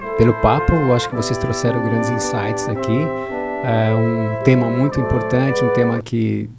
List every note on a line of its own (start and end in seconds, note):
0.00 1.10 A3
0.00 0.55 E4
0.00 1.11 A4
0.00 1.09 C5
0.56 1.11 F4
1.10 1.64 B3
1.10 1.65 E4
1.10 3.84 G4
1.10 2.74 D5
1.64 2.18 C4
1.64 2.74 D4
2.20 2.73 B3
2.73 3.28 C4
2.73 3.30 C4
2.73 4.90 E5
3.30 3.83 B3
3.30 3.83 D4
3.83 4.38 A3
3.83 4.92 E4
3.83 5.46 C5
4.39 4.92 G3
4.90 5.47 F#3
4.90 5.46 A3
4.90 6.00 D5
5.46 6.01 G#3
5.46 6.01 B3
5.46 6.00 B4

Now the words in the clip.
pelo papo. Eu acho que vocês trouxeram grandes insights aqui. É um tema muito importante, um tema que